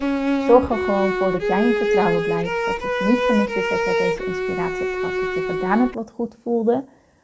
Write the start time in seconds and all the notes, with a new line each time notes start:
0.00 C#4
0.71 F#4
1.40 G#4
2.44 A#4
2.80 B4
3.47 A#4
4.18 F#4